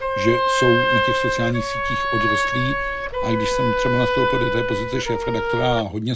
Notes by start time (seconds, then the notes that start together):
0.00 C5
1.53 C#5
3.12 B4
5.05 A#4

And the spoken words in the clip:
že jsou na těch sociálních sítích odrostlí. A když jsem třeba nastoupil do té pozice šéf-redaktora hodně